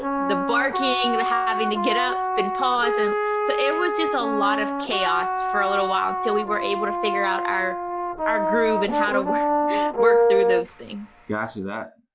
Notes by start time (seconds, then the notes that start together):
0.00 C#4
0.72 F#4
1.74 F4
2.08 F#4
2.81 G#4
4.19 C#4
4.90 F#4
6.46 F4
8.17 D#4
8.90 D4
9.09 C4
9.23 D4
9.95 A#3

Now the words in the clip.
the barking, the having to get up and pause. And so it was just a lot of chaos for a little while until we were able to figure out our our groove and how to work work through those things. Gotcha. That